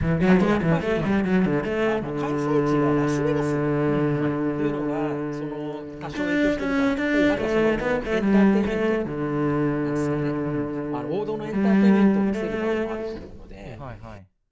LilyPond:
\new Staff \with { instrumentName = "cello" } { \time 4/4 \tempo 4 = 146 e8 fis8 gis8 e8 a8 g8 fis8 d8 | a4 d2.~ | d1~ | d2. d'4 |
cis'4 d'4 a4 b8 a8 | g4 a4 d2~ | d1 | g2 a2 | }